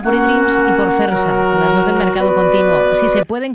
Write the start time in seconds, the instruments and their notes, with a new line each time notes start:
0.00 bassoon A#3, clarinet C#4, oboe F#4, flute F#5
1.09 bassoon F#3, clarinet F#4, oboe A#4
2.16 bassoon B3, oboe B4, flute D5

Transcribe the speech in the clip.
por eDreams y por Fersa, las dos del mercado continuo, si se pueden